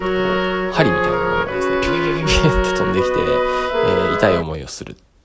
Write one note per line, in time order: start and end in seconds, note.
0.00 0.73 F#3
0.00 0.73 F#4
0.00 0.72 A#4
0.00 2.98 C#5
0.73 1.48 F3
0.73 1.47 G#4
0.73 1.11 G#4
1.11 1.46 A#4
1.46 2.22 C#3
1.46 1.83 F#4
1.46 2.20 B4
1.83 2.20 F4
2.20 2.95 F#3
2.20 3.69 F#4
2.20 2.94 A#4
2.95 3.69 B3
2.95 4.43 B4
2.95 3.68 D#5
3.68 4.08 A#3
3.68 4.43 G#4
3.68 4.42 E5
4.08 4.43 G#3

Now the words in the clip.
こう針みたいなものがですねピュピピピピって飛んできて、えー痛い思いをする